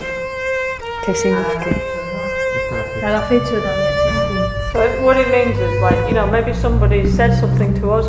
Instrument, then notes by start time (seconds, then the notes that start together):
violin
0.00 C5
0.79 A#4
1.59 C5
3.16 D5
4.75 C5
5.54 B4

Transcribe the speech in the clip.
¿Qué significa? Al acecho también, sí. So it- what it means is like, you know, maybe somebody said something to us